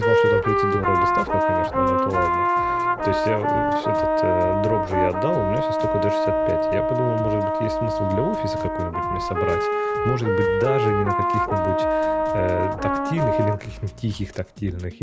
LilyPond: \new Staff \with { instrumentName = "trombone" } { \time 4/4 \tempo 4 = 141 ais'4 g'4 f'4 dis'4 | c'4 f'2 dis'4 | d'4 dis'2~ dis'8 d'8 | dis'1~ |
dis'1~ | dis'4 f'4 gis'2 | ais'4 gis'4 f'4 dis'4~ | dis'2 cis'4 dis'4 | }